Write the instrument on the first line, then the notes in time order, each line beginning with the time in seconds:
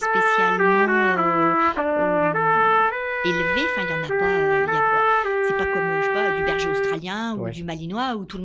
trumpet
0.01 A4
0.58 G4
0.87 F#4
1.17 E4
1.77 D4
2.34 A4
2.91 B4
4.09 G4
4.67 A4
5.24 G4